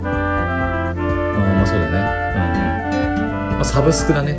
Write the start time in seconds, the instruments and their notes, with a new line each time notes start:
0.00 bassoon B3, clarinet D4, oboe G4, flute D5
0.46 bassoon C4, clarinet C4, flute E5
0.69 clarinet E4
0.94 bassoon D4, clarinet F4, oboe A4, flute D5
1.42 bassoon C#4, clarinet E4, flute E5
1.87 clarinet D4, bassoon D4, flute F5
2.33 bassoon C#4, clarinet E4, flute G5
2.79 clarinet D4, bassoon D4, flute F#5
3.25 bassoon G3, oboe B4, flute E5
3.73 bassoon A3, clarinet C#4, oboe A4
3.96 oboe G4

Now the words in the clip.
ああまあそうだよね。うんうん、まあ、サブスクだね。